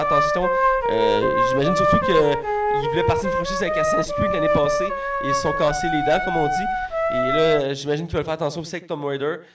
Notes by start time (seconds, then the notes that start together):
0.00 D5
0.41 C5
0.81 A#4
1.20 C5
1.63 D5
2.01 C5
2.22 A#4
2.42 G#4
2.82 A#4
3.23 C5
3.43 C#5
3.64 D#5
4.07 D5
4.88 C#5
5.67 F#5
6.90 E5